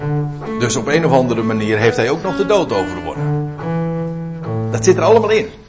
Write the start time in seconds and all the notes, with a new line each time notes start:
0.00 D3
0.45 A3
0.89 E3
1.34 A3
1.76 B3
2.23 C#4
2.70 D4
3.15 D3
3.61 E3
4.45 A2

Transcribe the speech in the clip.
Dus op een of andere manier heeft hij ook nog de dood overwonnen. Dat zit er allemaal in.